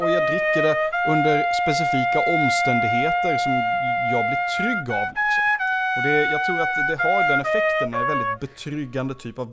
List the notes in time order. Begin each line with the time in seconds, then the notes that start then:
0.00 D#5
0.91 F5
4.89 F#5
5.15 G#5
5.59 F#5
6.98 F5
7.43 D#5
7.93 C#5